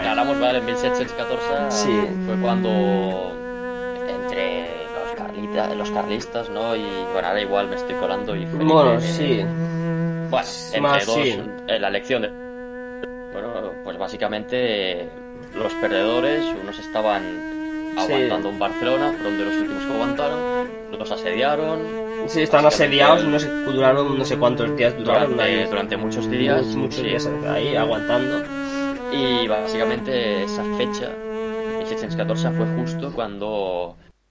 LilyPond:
\new Staff \with { instrumentName = "cello" } { \time 4/4 \tempo 4 = 58 cis'8 b8 ais8 gis8 fis4 b4~ | b8 ais8 gis4 ais4 b4 | e2 b2~ | b2. e'4 |
dis'2 e'8 dis'8 cis'8 b8 | a2 d'4 d4 | a4 a,4 d4 d'8 cis'8 | b8 a8 gis4 a4 e4 | }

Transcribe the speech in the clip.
aclaramos, ¿vale? En 1714 Sí. fue cuando entre los, carlita, los carlistas, ¿no? Y bueno, ahora igual me estoy colando y Felipe, bueno, eh, sí. Bueno, entre más, dos, sí. en la elección de Bueno, pues básicamente los perdedores, unos estaban aguantando en Barcelona, fueron de los últimos que aguantaron, los asediaron. Sí, estaban asediados, no sé, duraron no sé cuántos días duraron durante, durante muchos días. Muchos, días ahí aguantando. Y básicamente esa fecha, 1614, fue justo cuando,